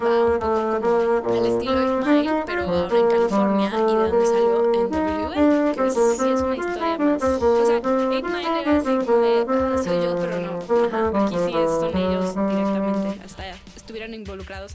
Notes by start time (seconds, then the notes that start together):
0.00 A#3
0.39 A3
0.81 A#3
1.22 A#2
1.65 C4
2.05 D4
2.24 D#4
2.47 F4
2.65 F3
2.89 A#3
3.29 G3
3.70 A3
4.09 A#3
4.89 D#4
5.34 D4
5.76 C4
5.94 A#3
6.17 C4
6.57 F4
6.79 E4
6.98 D4
7.20 C4
7.39 A#3
7.83 C4
8.21 F4
8.42 E4
8.64 D4
8.84 C4
9.06 A#3
9.46 C4
9.85 F3
10.68 A#3
10.91 A3
11.12 G3
11.31 F3
11.50 E3
11.92 F#3
12.34 G3